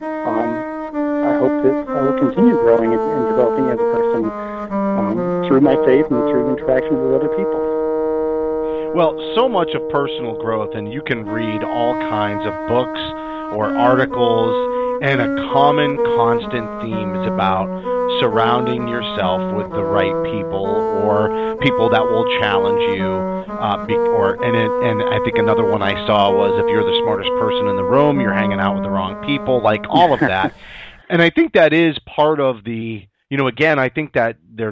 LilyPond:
\new Staff \with { instrumentName = "bassoon" } { \time 4/4 \tempo 4 = 64 dis'4 d'4 c'8 ais8 a4 | ais8 gis8 g8 f8 dis8 d8 dis4~ | dis1 | dis'2~ dis'8 cis'8 b4 |
cis'8 b8 ais8 gis8 fis4 b8 a8 | gis8 fis8 e4 a4 b4 | ais8 fis8 gis8 ais8 b4 ais8 gis8 | ais4 b4 g4 gis4 | }